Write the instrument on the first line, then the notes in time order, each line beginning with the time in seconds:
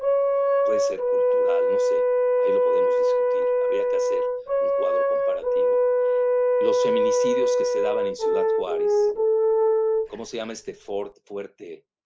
horn
0.00 C#5
0.97 B4
4.46 C#5
5.42 B4
8.19 A4
8.67 G#4
9.15 A4